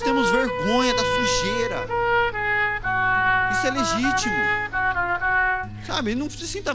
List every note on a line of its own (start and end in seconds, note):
0.00 0.46 A#4
0.46 1.87 B4
1.88 2.32 A#4
2.32 2.80 G#4
2.83 3.75 F#4
3.75 3.98 E4
4.02 4.21 F#4
4.21 4.68 G#4
4.72 4.94 F#4
4.94 5.18 F4
5.20 5.67 F#4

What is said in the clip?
temos vergonha da sujeira. Isso é legítimo. Sabe? Não se sinta